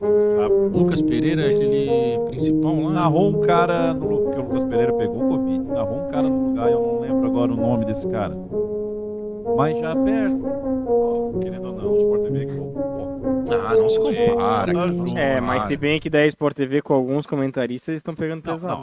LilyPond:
\new Staff \with { instrumentName = "tuba" } { \time 4/4 \tempo 4 = 127 gis4 g8 f8 dis4 gis4 | ais4 dis2 gis8 ais8 | c'8 gis8 cis'8 c'8 ais4 c'4 | cis'4 c'4 ais4 c'4 |
cis'4 fis4 gis2 | ais4 c'4 cis'8 c'8 ais4 | fis4 gis4 cis4 cis'4 | c'8 ais8 a4 ais4 f4 | }